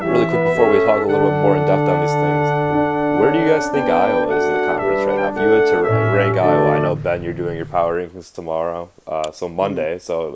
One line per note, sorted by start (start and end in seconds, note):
0.00 0.54 E3
0.00 0.29 C#4
0.00 0.29 G4
0.00 1.06 E5
0.29 0.56 B3
0.29 0.56 B4
0.56 1.08 A3
0.56 1.08 C#4
0.56 3.75 A4
1.08 2.67 D3
1.08 5.86 D4
1.08 3.73 F#5
2.71 3.21 D4
3.21 3.74 C#4
3.73 4.27 B3
3.73 4.28 B4
3.73 4.26 G5
4.27 4.80 A3
4.27 4.80 F#4
4.27 4.78 F#5
4.78 5.33 G3
4.78 5.33 B4
4.78 5.05 E5
5.09 5.17 F#5
5.17 5.30 G5
5.33 5.88 A3
5.33 6.13 A4
5.33 5.83 F#5
5.83 6.40 A2
5.83 6.42 C#4
5.83 6.36 E5
6.13 6.40 G4
6.40 6.93 D3
6.40 6.95 A3
6.40 6.93 F#4
6.40 6.94 D5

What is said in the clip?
really quick before we talk a little bit more in depth on these things. Where do you guys think Iowa is in the conference right now? If you had to rank Iowa, I know Ben, you're doing your power rankings tomorrow, uh, so Monday, so